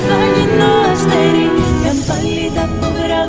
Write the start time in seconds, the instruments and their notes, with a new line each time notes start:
0.00 cello G3, viola D4, violin G4 B4
0.27 cello F#3
0.45 cello E3, viola C4, violin F#4 A4
0.71 cello D#3, viola B3
0.96 cello E3, violin G4
1.21 violin E4
1.45 cello B2, violin F#4
1.69 violin D#4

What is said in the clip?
θα γίνω αστέρι Κι αν πάλι τα πόδρα